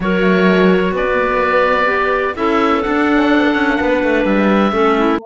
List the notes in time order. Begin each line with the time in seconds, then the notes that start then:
0.00 F#3 F#4 A#4 C#5
0.91 B3 B4 D5
1.85 G4
2.35 C#4 E4 A4 E5
2.82 D4 F#5
3.54 C#4
3.79 B3 B4
4.03 A3
4.25 G3 E5
4.71 A3 C#4 A4
4.97 E4